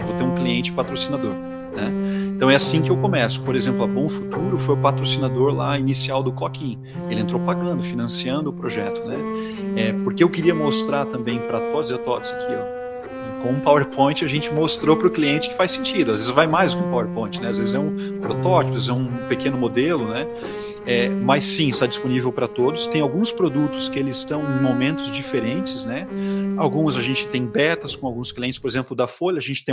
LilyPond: \new Staff \with { instrumentName = "double bass" } { \time 4/4 \tempo 4 = 69 f4 c'4 g4 c4 | g4 c2. | f2 ais8 a8 g4 | a4 ais4 b4 c'4~ |
c'8 ais8 a8 b8 c'4 f4 | g4 c4 c'4 ais8 gis8 | g4 gis4 ais4 c'4 | cis'4 c'4 g4 gis4 | }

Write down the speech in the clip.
Eu vou ter um cliente patrocinador. Né? Então é assim que eu começo. Por exemplo, a Bom Futuro foi o patrocinador lá inicial do Cloquin. Ele entrou pagando, financiando o projeto. Né? É, porque eu queria mostrar também para todos e a todos aqui, ó, com um PowerPoint a gente mostrou para o cliente que faz sentido. Às vezes vai mais do que um PowerPoint, né? às vezes é um protótipo, às vezes é um pequeno modelo, né? É, mas sim, está disponível para todos. Tem alguns produtos que eles estão em momentos diferentes, né? Alguns a gente tem betas com alguns clientes, por exemplo, da Folha, a gente tem